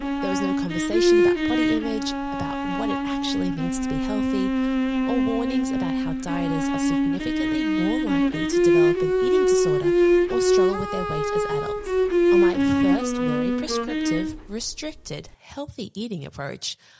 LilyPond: \new Staff \with { instrumentName = "viola" } { \time 4/4 \tempo 4 = 134 cis'4. dis'8 f'4 dis'4 | cis'1 | c'1~ | c'2 cis'2 |
dis'2 cis'8 dis'8 f'4 | fis'2 f'4 fis'4 | gis'2~ gis'8 fis'8 f'4 | cis'4 b4. ais8 dis'4 | }